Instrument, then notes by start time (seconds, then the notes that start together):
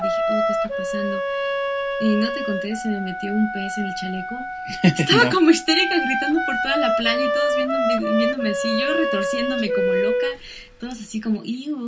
clarinet
0.00 E5
0.68 C#5
2.68 F#5
5.66 G5
6.34 F#5
6.68 E5
7.03 D5
7.66 E5
8.01 D5
8.37 C#5
9.66 B4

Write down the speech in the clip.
Dije, oh, ¿qué está pasando? Y no te conté, se me metió un pez en el chaleco. Estaba como histérica gritando por toda la playa y todos viéndome, viéndome así, yo retorciéndome como loca, todos así como, ¿y